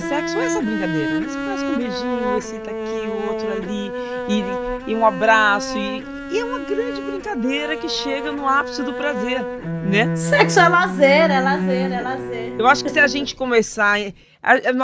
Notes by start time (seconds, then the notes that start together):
0.00 E4
0.63 D#4
1.24 C#4
1.82 B3
2.42 A3
3.65 B3
4.81 C4
6.02 C#4
7.20 A#3
8.38 B3
9.63 E3
10.78 F#3
12.04 B2